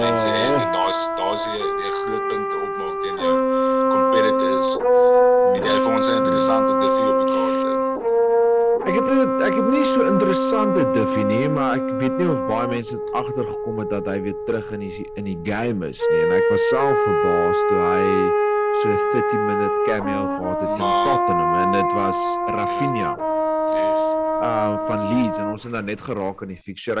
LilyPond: \new Staff \with { instrumentName = "trombone" } { \time 4/4 \tempo 4 = 75 e'2 g'2 | c'2 b4 c'4~ | c'2 ais4 c'4~ | c'1 |
gis'1 | ais'4 gis'2.~ | gis'4 cis'8 dis'8 f'2~ | f'4 dis'2. | }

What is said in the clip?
mense het en daar's daar's jy groot punte opmaak teen jou competitors. Mm. Het jy vir ons 'n interessante. Diffie op die kaarte? Ek het het, ek het nie so interessante Duffy nie, maar ek weet nie of baie mense het agtergekom het dat hy weer terug in die in die game is nie en ek was self verbaas toe hy so 'n 30 minute cameo gehad het maar, in Tottenham en dit was Rafinha. Ja. Yes. Um van Leeds en ons het dan net geraak in die fixture.